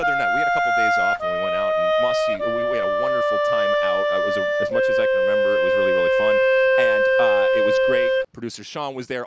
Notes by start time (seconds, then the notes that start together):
0.00 F5
1.18 D#5
2.39 D5
4.71 C5